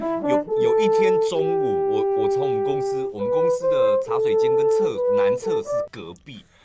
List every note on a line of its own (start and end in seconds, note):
0.00 0.22 E4
0.22 0.44 D4
0.47 1.34 A4
1.34 3.14 G4
3.17 3.60 B4
3.60 4.05 C5
4.06 4.94 A4
4.94 5.39 B4
5.42 5.65 A4
5.65 5.87 D5